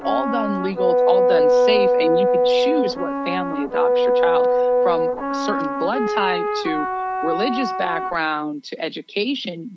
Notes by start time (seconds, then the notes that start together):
0.00 C#4
0.73 B3
2.94 C#4
3.68 B3
5.19 C#4
5.93 G#4
6.65 F#4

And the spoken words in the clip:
all done legal, it's all done safe, and you can choose what family adopts your child from certain blood type to religious background to education.